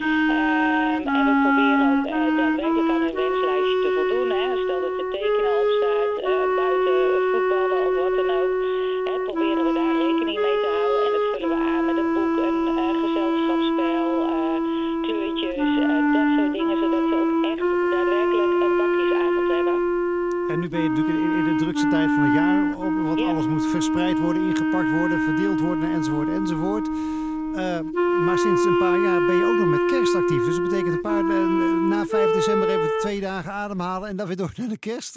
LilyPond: \new Staff \with { instrumentName = "clarinet" } { \time 4/4 \tempo 4 = 58 dis'4 cis'4 dis'8 e'8 fis'4~ | fis'4 gis'4 fis'2~ | fis'4 e'4 gis'4 e'4~ | e'2. d'4 |
e'4 f'2. | dis'4 d'4 dis'2~ | dis'2. f'4~ | f'2 e'4 a'4 | }